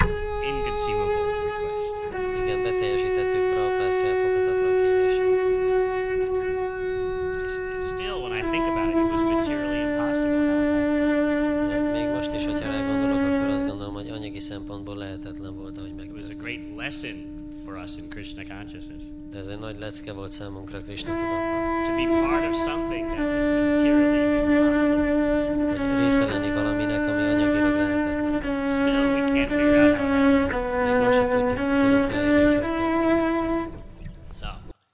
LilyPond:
\new Staff \with { instrumentName = "cello" } { \time 4/4 \tempo 4 = 57 gis'2 fis'2~ | fis'1 | e'4 d'2. | cis'4 d'2.~ |
d'1 | e'2 d'2~ | d'8 cis'8 d'2 cis'4 | d'8 cis'8 b4 cis'8 d'8 e'4 | }